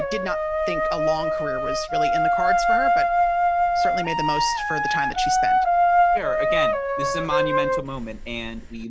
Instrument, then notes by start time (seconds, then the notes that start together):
flute
0.00 C#5
0.26 D#5
1.87 F5
4.04 A#5
4.57 G#5
5.13 F#5
5.64 F5
6.22 D#5
6.72 C#5
7.30 C5